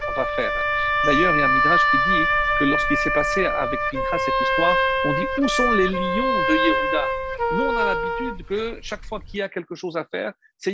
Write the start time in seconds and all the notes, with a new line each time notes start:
0.00 D5
3.94 C5
5.41 D5
5.92 C5
7.38 A#4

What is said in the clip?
va faire. D'ailleurs, il y a un midrash qui dit que lorsqu'il s'est passé avec Pinchas cette histoire, on dit où sont les lions de Yehuda? Nous, on a l'habitude que chaque fois qu'il y a quelque chose à faire, c'est